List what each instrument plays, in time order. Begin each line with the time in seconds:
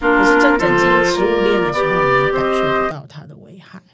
0.01 bassoon A#3, clarinet D4, oboe F4, flute A#4
0.58 bassoon F3, clarinet F4, oboe A4, flute C5
1.13 bassoon A#3, oboe A#4, flute D5
1.72 bassoon B3, clarinet G4, oboe D5
2.31 bassoon C4, oboe C5, flute D#5